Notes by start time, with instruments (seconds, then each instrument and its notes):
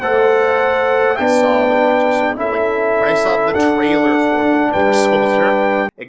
0.00 tuba A3, trombone A4, horn C5, trumpet F#5
1.16 tuba B3, trombone D4, horn B4, trumpet G5
2.35 tuba C#4, trombone E4, horn A4, trumpet E5
3.54 trombone D4, tuba D4, trumpet F#5
4.71 tuba G3, horn B4, trumpet G5